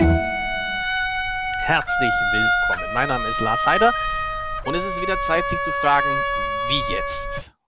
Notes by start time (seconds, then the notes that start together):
0.00 F#5
1.86 F5
2.77 D#5
4.64 C#5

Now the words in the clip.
Herzlich willkommen. Mein Name ist Lars Heider und es ist wieder Zeit, sich zu fragen, wie jetzt?